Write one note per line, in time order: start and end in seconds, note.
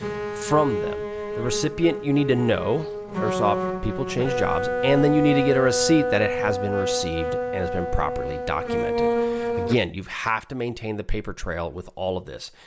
0.00 3.14 G#3
3.14 4.20 F#3
4.23 8.66 B3
8.66 9.71 A#3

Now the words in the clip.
from them. The recipient you need to know. First off, people change jobs, and then you need to get a receipt that it has been received and has been properly documented. Again, you have to maintain the paper trail with all of this.